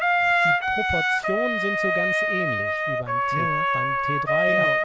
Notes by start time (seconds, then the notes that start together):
0.00 F5
0.61 F#5
1.23 D#5
3.06 C#5
4.26 D#5